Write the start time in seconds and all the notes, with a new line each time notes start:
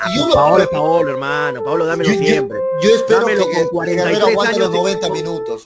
0.00 E5
0.31 D5
0.62 C5
1.25 B4
1.57 A4
1.88 G4
2.50 C5
3.14 B4
3.75 A4